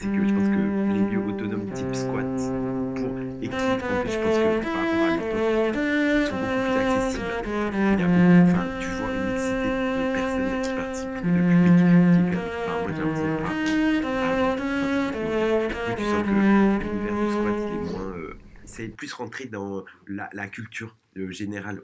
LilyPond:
\new Staff \with { instrumentName = "cello" } { \time 4/4 \tempo 4 = 107 g2. c4~ | c2~ c16 c'8 b8 a8.~ | a16 e'4 a4 d'4 c'8.~ | c'8. ais8 gis8 g8 f4 c'8.~ |
c'1 | f2 ais4 dis4 | dis'4 c'4 cis'4 a4 | ais8 gis8 g4 gis2 | }